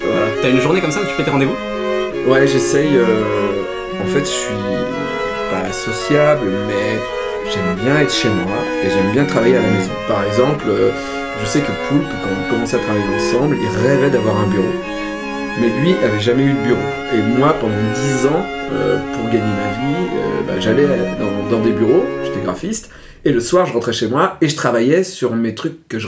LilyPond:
<<
  \new Staff \with { instrumentName = "violin" } { \time 4/4 \tempo 4 = 85 cis''8 dis''8 f''4 dis''4 cis''4~ | cis''2 dis''4 e''4 | fis''8 e''8 dis''4. e''8 fis''4 | gis''4 fis''8 f''8 dis''4 f''4~ |
f''4 fis''4 gis''4 ais''4~ | ais''4 gis''4. fis''8 f''4~ | f''4 fis''4 f''8 fis''8 f''4~ | f''4 dis''2 cis''4 | }
  \new Staff \with { instrumentName = "violin" } { \time 4/4 gis'4 cis''4 c''4 gis'4 | ais'8 b'8 cis''4. b'4. | cis''4 b'2 cis''4 | b'4 ais'4 c''4 cis''4~ |
cis''2 b'4 ais'8 b'8 | cis''2 c''4 gis'4~ | gis'1 | ais'2 gis'2 | }
  \new Staff \with { instrumentName = "viola" } { \time 4/4 f'8 fis'8 gis'4. fis'8 f'4 | fis'2. gis'4 | fis'2 gis'4 fis'8 e'8 | dis'4 cis'4 gis'2~ |
gis'4 cis'4 dis'8 f'8 fis'4~ | fis'8 f'8 dis'8 cis'8 dis'4 cis'4~ | cis'4 dis'4 cis'2~ | cis'2 c'4 f'4 | }
  \new Staff \with { instrumentName = "cello" } { \time 4/4 cis'2 gis4 cis4 | fis8 gis8 ais8 fis8 b4 ais8 gis8 | ais4 b4 ais8 gis8 ais4 | b4 fis4 gis4 cis'4 |
b4 ais4 gis4 fis4~ | fis4 gis2 cis4 | cis'4 c'4 cis'4. c'8 | ais8 gis8 fis4 gis4 cis4 | }
>>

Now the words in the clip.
Voilà. T'as une journée comme ça où tu fais tes rendez-vous? Ouais, j'essaye en fait, je suis pas sociable, mais j'aime bien être chez moi et j'aime bien travailler à la maison. Par exemple, euh, je sais que Poulpe, quand on commençait à travailler ensemble, il rêvait d'avoir un bureau. Mais lui avait jamais eu de bureau. Et moi, pendant 10 ans, euh, pour gagner ma vie, euh, bah, j'allais dans, des bureaux, j'étais graphiste, et le soir, je rentrais chez moi et je travaillais sur mes trucs que je